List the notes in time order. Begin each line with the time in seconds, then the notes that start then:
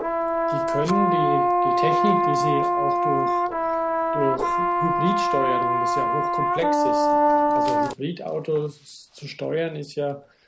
0.00 E4
0.87 F4
3.51 E4
4.41 F4
6.60 D4